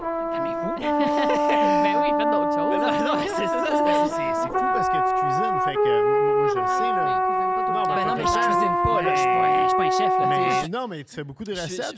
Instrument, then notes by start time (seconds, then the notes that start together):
trombone
0.00 E4
0.81 D4
3.29 E4
3.68 D4
4.09 E4
4.53 F#4
5.74 G#4
6.55 F#4
8.22 F4
9.03 F#4